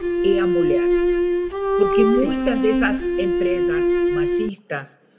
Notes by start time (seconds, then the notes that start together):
0.00 F4
1.51 G4
2.23 C4
3.00 F4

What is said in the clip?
es a mujer. Porque muchas de esas empresas machistas